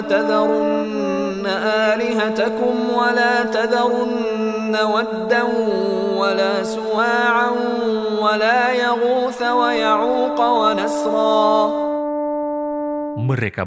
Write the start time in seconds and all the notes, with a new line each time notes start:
0.00 D4
0.88 C#4
1.36 A3
9.43 D4